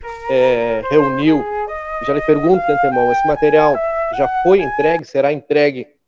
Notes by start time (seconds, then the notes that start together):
0.02 A#4
0.82 C5
1.25 G#4
1.67 D#5
2.52 F5
2.91 G5
3.35 G#5
3.73 E5
4.12 F#5
4.58 G#5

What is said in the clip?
é, reuniu? Já lhe pergunto de antemão, esse material já foi entregue, será entregue